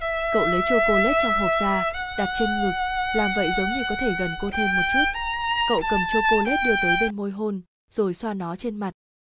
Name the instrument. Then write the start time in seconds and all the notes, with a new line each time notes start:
violin
0.00 E5
1.93 F#5
4.51 G5
5.14 A#5
5.81 A5
6.45 G5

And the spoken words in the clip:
Cậu lấy chocolate trong hộp ra, đặt trên ngực. Làm vậy giống như có thể gần cô thêm một chút cậu cầm chocolate đưa tới bên môi hôn, rồi xoa nó trên mặt.